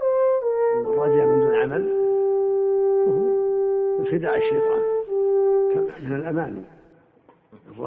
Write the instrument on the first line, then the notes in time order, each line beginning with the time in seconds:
horn
0.00 C5
0.42 A#4
0.83 A4
1.72 G4
4.23 A4
5.07 G4